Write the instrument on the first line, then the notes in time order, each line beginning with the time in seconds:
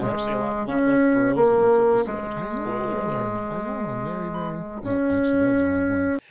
bassoon
0.00 G#3
0.66 C#4
1.35 A#3
2.06 G#3
4.83 C#4